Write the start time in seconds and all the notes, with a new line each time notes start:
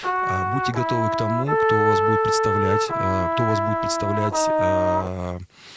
0.03 F#4
0.74 E4
1.47 A4
2.89 E4
4.32 D#4